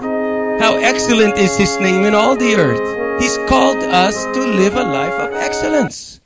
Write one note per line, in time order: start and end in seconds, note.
0.00 1.17 C4
0.00 1.18 D#4
0.00 5.88 G#4
0.00 1.19 D#5
1.17 2.35 C#4
1.17 2.36 C#4
1.17 2.35 F5
2.35 2.95 G#3
2.35 2.96 C4
2.35 4.70 D#5
2.95 3.52 A#3
2.95 3.55 C#4
3.52 4.11 C4
3.52 4.12 D#4
4.12 4.71 G#3
4.12 4.71 C4
4.71 5.30 C#4
4.71 5.88 C#4
4.71 5.30 F5
5.31 5.88 D#4
5.31 5.88 F#5